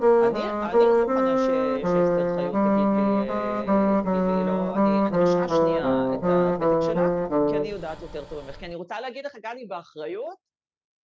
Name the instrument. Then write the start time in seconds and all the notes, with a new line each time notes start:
bassoon
0.00 A#3
0.32 G#3
0.72 A#3
1.06 C4
1.82 F3
2.52 G3
3.27 G#3
3.66 G3
4.04 F#3
4.74 G3
5.11 F3
5.47 E3
5.80 C3
6.21 F3
6.58 E3
6.93 F3
7.28 D3